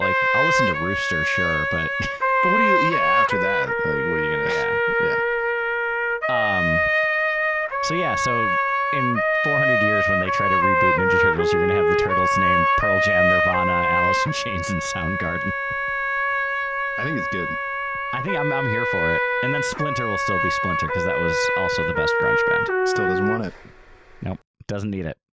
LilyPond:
\new Staff \with { instrumentName = "trumpet" } { \time 4/4 \tempo 4 = 82 c''4 cis''2 c''4 | cis''8 b'8 ais'2.~ | ais'8 dis''2 cis''4.~ | cis''8 dis''4. cis''8 c''8 ais'8 gis'8~ |
gis'8 cis''4 dis''4 c''4 cis''8~ | cis''1~ | cis''4 b'2 cis''4~ | cis''8 b'4. ais'4 fis'4 | }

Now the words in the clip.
Like I'll listen to Rooster, sure, but But what do you? Yeah, after that, like, what are you gonna? yeah. yeah. Um. So yeah. So in 400 years, when they try to reboot Ninja Turtles, you're gonna have the turtles named Pearl Jam, Nirvana, Alice in Chains, and Soundgarden. I think it's good. I think I'm I'm here for it. And then Splinter will still be Splinter because that was also the best grunge band. Still doesn't want it. Nope, doesn't need it.